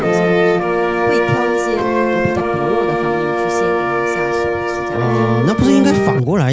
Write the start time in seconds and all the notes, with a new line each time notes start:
0.00 F3 F4 A4 D#5
0.59 A#3 A#4 D5
1.77 A3 C5
2.36 A#3 A#4 D5
5.01 A3
5.61 G3 G4
5.89 D#5